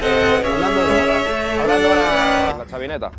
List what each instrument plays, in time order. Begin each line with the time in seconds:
0.00 cello C4, viola A4, violin D#5 F#5
0.41 cello C#4, viola G#4, violin C#5 E5
1.25 cello A3, viola A4
1.65 cello D4, violin D5 F#5
2.08 cello C#4, viola B4